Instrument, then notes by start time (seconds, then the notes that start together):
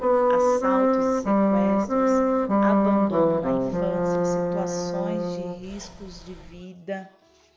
bassoon
0.00 B3
0.59 C4
1.24 G3
1.88 C4
2.48 G3
3.10 E3
3.41 C3
3.71 F3